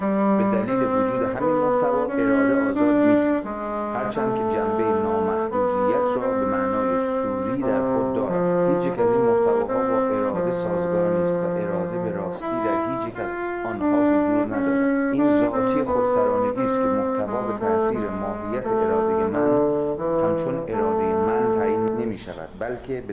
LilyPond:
\new Staff \with { instrumentName = "bassoon" } { \time 4/4 \tempo 4 = 87 g4 c'4 b4 cis'4 | d'4 gis4 a2 | b4 c'2 c4 | f4 ais4 c'4 f4~ |
f2 e'4 f'4 | d'4 cis'4 d'8 c'8 b4 | c'4 gis8 a8 gis4 a4 | d4 e4 a2 | }